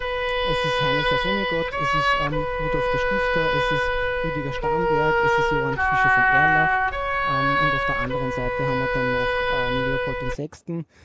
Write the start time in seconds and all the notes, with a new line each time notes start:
0.00 B4
1.71 C#5
2.31 B4
4.62 A#4
5.76 F#4
6.91 C#5
8.09 B4